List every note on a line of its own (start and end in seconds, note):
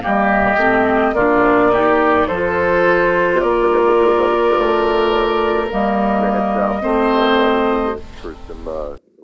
0.00 0.57 G3
0.00 0.57 A#3
0.00 1.14 G4
0.00 1.14 D#5
0.57 1.12 A3
0.57 1.15 C4
1.12 2.25 A#3
1.12 1.73 D4
1.12 1.71 F4
1.12 2.27 D5
1.72 2.29 D#4
1.72 2.27 G4
2.27 3.42 F3
2.27 5.69 F4
2.27 3.41 A4
2.27 3.40 C5
3.40 4.55 A#3
3.40 6.82 A#4
3.40 5.66 D5
4.57 5.70 A3
5.69 6.83 G3
5.69 6.80 A#3
5.69 7.98 D#5
6.80 7.96 A3
6.80 7.94 C4
6.80 7.95 C5